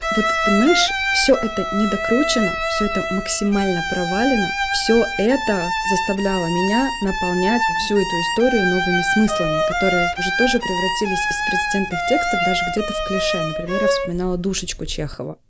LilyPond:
\new Staff \with { instrumentName = "violin" } { \time 4/4 \tempo 4 = 136 e''4. f''8 g''4 e''4~ | e''1 | g''1 | a''2 ais''2 |
a''2 ais''4 g''4~ | g''4 dis''4 f''4 g''4 | ais''4 gis''2 f''4~ | f''4 dis''2 cis''4 | }